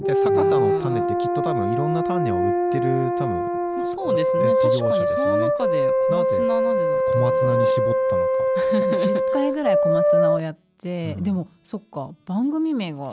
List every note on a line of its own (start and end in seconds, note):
0.00 0.79 G4
0.79 3.99 F4
4.00 4.80 C5
4.80 5.59 D5
5.59 9.59 C5
9.63 10.40 D5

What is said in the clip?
で、坂田の種ってきっと多分いろんな種を売ってる多分、まあそうですね。事業確かにその者ですよね。中で小松菜なぜだったの小松菜に絞ったのか。10回ぐらい小松菜をやって、うんでも、そっか、番組名が。